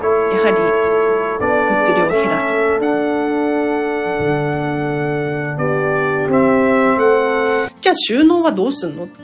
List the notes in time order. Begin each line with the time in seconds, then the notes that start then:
0.00 A3 E4 A4 C#5
1.39 B3 D4 D5
1.76 G#4
2.09 A3 C#4 A4 E5
2.78 D4 F#5
4.19 D3
5.57 B3 G4 D5
6.27 C4 E5
6.96 A3 A4 F#5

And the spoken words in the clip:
やはり物量を減らす。じゃあ収納はどうすんのっ